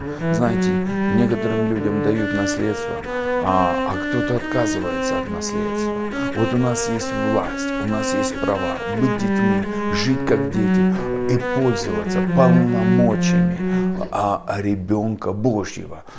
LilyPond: \new Staff \with { instrumentName = "cello" } { \time 4/4 \tempo 4 = 137 d8 e8 fis4 g4 a4 | d4 d'4 ais4 b4 | c'4 d'4 dis'4 c'4 | gis2 cis'8 c'8 ais4 |
c'4 cis'4 c'4 cis'8 c'8 | ais8 gis8 g4 gis4 cis4 | fis4 b,4 b8 ais8 gis8 fis8 | f4 fis4 f4 fis4 | }